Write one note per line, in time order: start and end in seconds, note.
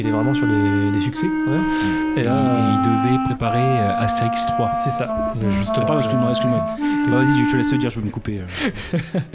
0.00 1.12 D4
1.12 2.23 D#4
2.23 3.37 C4
3.40 5.04 A#3
5.04 5.33 A3
5.38 5.64 G3
5.64 6.77 A3
6.77 7.90 D4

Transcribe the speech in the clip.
était vraiment sur des, des succès. quand même. Et là, et il devait préparer euh, Astérix 3. c'est ça, justement. Ah, pardon, excuse-moi, euh, excuse-moi. Bah, Vas-y, je te laisse te dire, je vais me couper. euh.